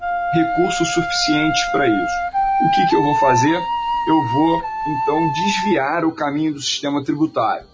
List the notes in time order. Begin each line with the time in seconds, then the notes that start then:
0.00 F5
2.32 G5
2.88 A5
3.46 A#5
4.62 A5